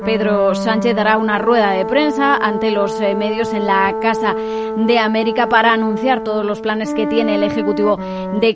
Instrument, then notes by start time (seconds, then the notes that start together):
bassoon
0.00 G3
1.14 A3
6.82 D4
7.96 F#3